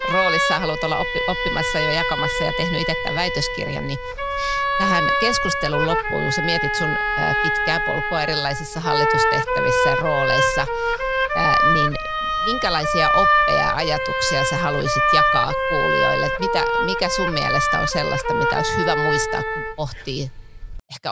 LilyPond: \new Staff \with { instrumentName = "oboe" } { \time 4/4 \tempo 4 = 97 cis''4 b'2.~ | b'2~ b'8. cis''4~ cis''16~ | cis''4~ cis''16 b'16 a'16 gis'2~ gis'16~ | gis'2~ gis'16 a'4 b'8.~ |
b'16 c''4 ais'8 c''8 d''4 dis''8.~ | dis''8. d''4. c''4.~ c''16 | d''4 c''4. ais'4 c''8 | d''4 c''8 ais'8 a'2 | }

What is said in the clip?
roolissa haluat olla oppi, oppimassa ja jakamassa ja tehnyt itse tämän väitöskirjan, niin tähän keskustelun loppuun, kun sä mietit sun pitkää polkua erilaisissa hallitustehtävissä ja rooleissa, niin minkälaisia oppeja ja ajatuksia sä haluaisit jakaa kuulijoille? Mitä, mikä sun mielestä on sellaista, mitä olisi hyvä muistaa, kun pohtii ehkä